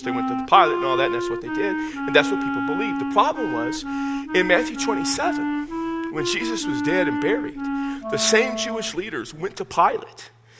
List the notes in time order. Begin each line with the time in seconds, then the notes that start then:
0.00 C4
0.52 F4
1.43 D#4
1.92 C#4
3.31 D#4
3.80 C#4
4.24 D#4
4.71 C#4
5.20 D4
5.67 E4
6.14 F4
6.37 E4
6.59 D4
7.52 C#4
7.99 A3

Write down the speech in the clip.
They went to the Pilate and all that, and that's what they did. And that's what people believed. The problem was in Matthew 27, when Jesus was dead and buried, the same Jewish leaders went to Pilate